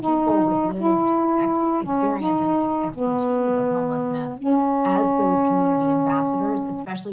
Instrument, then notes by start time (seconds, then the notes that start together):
saxophone
0.00 D#4
0.77 E4
1.83 C#4
2.19 D#4
2.93 B3
4.37 C#4